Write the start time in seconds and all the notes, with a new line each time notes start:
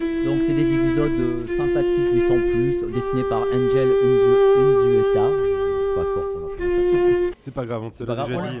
0.00 E4
1.47 F4
2.92 G4
6.58 F4